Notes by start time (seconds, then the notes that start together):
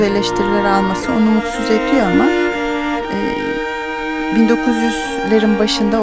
0.00 A#2 D4 F4 A#4
1.02 A#3 A#4 F5
1.53 C4 D#4
2.02 D4 F4
2.53 A#3 D4
3.01 D#4 G5
5.03 A#3 C#4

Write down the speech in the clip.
eleştiriler alması onu mutsuz ediyor ama e, 1900'lerin başında